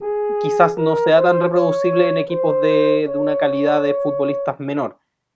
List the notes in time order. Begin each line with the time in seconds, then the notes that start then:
0.00 G#4
0.76 A#4
1.14 C5
1.51 C#5
2.28 C5
3.05 C#5